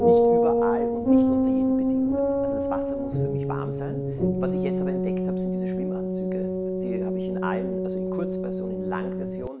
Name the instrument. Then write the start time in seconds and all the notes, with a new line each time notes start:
tuba
0.00 A#3
1.05 C4
2.10 C#4
3.12 C#3
4.20 F#3